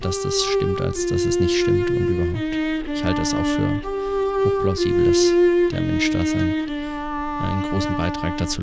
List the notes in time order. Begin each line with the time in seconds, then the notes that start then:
0.01 G4
0.95 F4
2.34 D#4
2.86 D4
3.83 G4
4.77 F4
5.71 D#4
6.67 D4